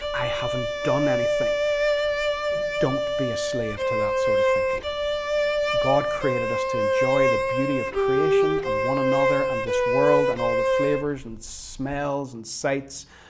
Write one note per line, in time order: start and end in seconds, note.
0.00 3.77 D5
3.77 4.80 C5
4.82 6.20 D5
6.20 7.92 C5
7.93 8.62 G4
8.63 9.66 C5
9.66 10.35 B4
10.36 11.05 C5